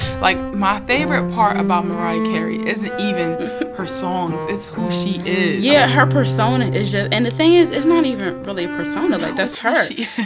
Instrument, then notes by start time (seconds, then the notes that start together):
double bass
0.00 C4
0.97 F3
1.44 G3
1.90 A3
2.84 B3
3.83 C4
4.28 D#3
4.77 F3
5.22 G3
5.72 C3
7.62 C4
8.58 D4